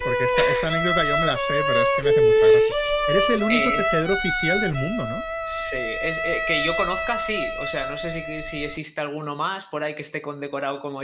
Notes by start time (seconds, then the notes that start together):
0.00 B4
0.69 E5
1.35 C#5
2.03 A4
2.71 D5
3.38 E5
4.04 F#5
4.73 E5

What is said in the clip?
porque esta, esta anécdota yo me la sé, pero es que me hace mucha gracia. Eres el único Eh, tejedor oficial del mundo, ¿no? Sí, es, eh, que yo conozca, sí. O sea, no sé si, si existe alguno más por ahí que esté condecorado como